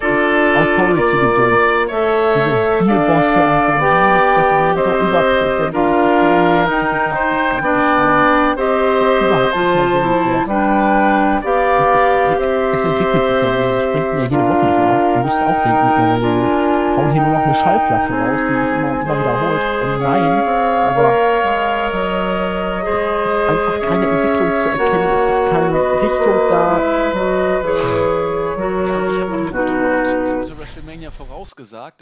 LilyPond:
<<
  \new Staff \with { instrumentName = "flute" } { \time 4/4 \tempo 4 = 63 d''2 e''4 f''4 | g''4 dis''4 f''4 g''4~ | g''4 dis''4 a''4 g''4 | f''4 e''2 f''4 |
g''4 gis''4 g''4 gis''4~ | gis''4 f''2 dis''4~ | dis''4 e''4 fis''4 dis''4 | e''8 dis''8 cis''2 b'4 | }
  \new Staff \with { instrumentName = "oboe" } { \time 4/4 a'4 d''4 cis''4 d''4~ | d''4 c''4 ais'4. c''8 | d''4 c''2 b'4 | d''4 c''2 ais'4~ |
ais'2. gis'4 | c''4 cis''2. | c''4 cis''2 b'4~ | b'2 ais'4 fis'4 | }
  \new Staff \with { instrumentName = "clarinet" } { \time 4/4 f'2 a'2 | g'2 f'4 dis'4 | d'4 g'4 f'8 e'8 d'4 | g'2. f'4 |
dis'4 f'4 dis'2 | gis'2 ais'2 | gis'2 fis'2 | e'8 fis'8 gis'4 fis'8. e'16 dis'4 | }
  \new Staff \with { instrumentName = "bassoon" } { \time 4/4 d'4 ais4 a4 d'4 | b4 c'4 d'4 dis'4 | b4 c'4 f4 g4 | b4 c'2 d'4 |
dis'4 d'4 dis'4 c'4 | gis4 cis'8 c'8 ais8 gis8 fis4 | gis4 cis'4 ais4 b8 ais8 | gis8 fis8 e4 fis4 b,4 | }
>>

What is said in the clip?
das Authority-Gedöns. Diese Heel-Bosse und so, meine Fresse, die sind so überpräsent und es ist so nervig. Es macht das ganze Schauen so überhaupt nicht mehr sehenswert. Ja. Und es, es entwickelt sich ja, wir sprechen ja jede Woche drüber. Ihr müsst auch denken mittlerweile, wir hauen hier nur noch eine Schallplatte raus, die sich immer und immer wiederholt. Ähm, nein, aber es ist einfach keine Entwicklung zu erkennen, es ist keine Richtung da. Ja, und ich habe noch eine gute Road to, WrestleMania vorausgesagt.